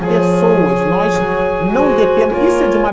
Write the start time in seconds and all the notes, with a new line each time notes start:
0.00 F3 G#4 C#5 G#5
1.18 F#3
1.72 G#3 F#4 C5
2.30 A#3 F4 C#5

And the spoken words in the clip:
pessoas. Nós não dependemos. Isso é de uma